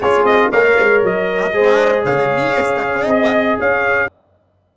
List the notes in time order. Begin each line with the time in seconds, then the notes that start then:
0.00 C#4 F4 G#4 C#5
0.23 C4 D#5
0.49 A#3 A#4 C#5 F5
0.79 G#3
1.03 F#3 D#5
1.53 G#3 G#4 C5
2.03 C#3 C#5 F5
2.57 C#4
3.05 C4 D#5
3.58 C#4 C#5 F5